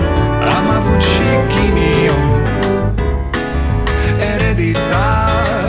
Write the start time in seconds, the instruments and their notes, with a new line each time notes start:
0.00 cello D3, saxophone D4, trumpet F#4, violin D5
0.84 cello G3, trumpet G4, violin B4
1.05 cello F#3
1.22 cello E3, saxophone C4, violin C5
1.46 cello D3, saxophone D4, violin B4
1.65 cello C3, saxophone E4, violin A4
2.08 cello D3, saxophone D4
2.31 trumpet F#4
2.41 saxophone C4
2.50 cello G2, saxophone B3, trumpet D4, violin G4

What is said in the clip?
Am avut și ghinion. Ereditar